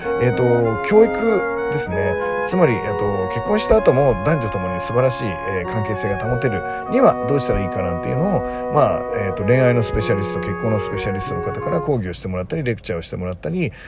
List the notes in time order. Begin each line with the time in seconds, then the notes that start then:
0.00 A#3 C#4 A#4 F#5
0.30 C4 D#4
0.61 C#4 F4 G#4 F5
0.94 C4 D#4
1.24 A#3 C#4 A#4
1.57 F#5
1.84 G#3 D#4
1.90 B4 G#5
2.19 F4
2.50 F#3 F#4 A#4 A#5
2.81 G#3 B4
3.11 A#3 C#5
3.43 B3
3.74 C#4 F4 G#5
5.63 F#3 F#4 A#5
5.94 G#5
6.24 A#3 F#5
6.85 B3 B4 D#5
9.08 A#3
9.39 G#3 G#4
9.71 F#3
9.98 F3 C#5
10.59 F#3 A#4
10.95 F#4
11.25 C#3 G#4
11.59 F4